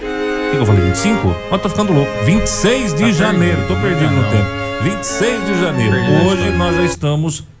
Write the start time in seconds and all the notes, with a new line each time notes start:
0.00 C4 D#4 G#4 F#5
0.63 C#4 F4 F5
0.95 G4 A#4
1.25 G#3 G#4 C5 D#5
3.15 C#4 C#5 F5
5.06 A3 C#4 F#5
5.40 G#3
5.68 F#3 F#4 A5
6.32 C#4 F4 G#5
6.65 B4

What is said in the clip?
O que, que eu falei? 25? Ó, tô ficando louco. 26 de tá janeiro, perdido, tô perdido no tempo. 26 de janeiro. Perdi hoje nós já estamos